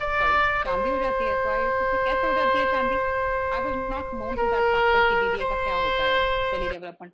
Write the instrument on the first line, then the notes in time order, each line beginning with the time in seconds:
oboe
0.00 D5
0.65 C5
4.36 A#4
5.40 C5